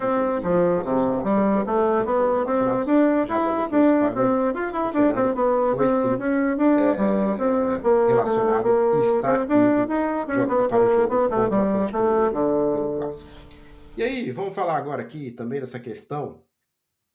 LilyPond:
\new Staff \with { instrumentName = "bassoon" } { \time 4/4 \tempo 4 = 146 c'4 f4 c4 g4 | a4 b4 c'4 d'4 | e'4 d'4 c'4 f'8 e'8 | d'8 c'8 b4 c'4 cis'4 |
d'4 g4 c'4 ais4 | a4 ais4. c'8 d'4 | dis'4 cis'8 b8 ais4 b8 a8 | g4 a4 d2 | }